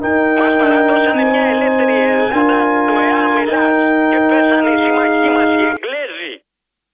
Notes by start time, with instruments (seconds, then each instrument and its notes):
0.00 trombone D#4, tuba D#4, horn A#4, trumpet G5
0.59 tuba D4
1.12 tuba C4, horn C5, trumpet G#5
2.31 tuba D4, trombone F4, horn A#4
3.44 trombone D#4, tuba D#4, trumpet G5
4.63 horn G#4, trumpet F5